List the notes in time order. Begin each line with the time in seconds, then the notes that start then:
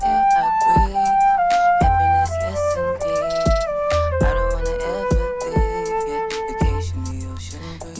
0.00 G5
0.41 A5
0.93 G5
1.37 F5
1.82 G5
2.28 E5
2.53 D5
2.75 C5
2.99 D5
3.21 E5
3.66 D5
4.11 C5
4.59 B4
5.50 A4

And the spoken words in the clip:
air I breathe. Happiness, yes indeed. I don't wanna ever leave. Yeah, vacation the ocean breeze.